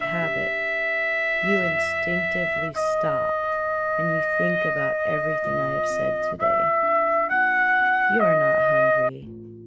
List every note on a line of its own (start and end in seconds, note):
0.00 2.72 E5
2.74 6.38 D#5
6.39 7.29 E5
7.29 8.19 F#5
8.19 9.09 D#5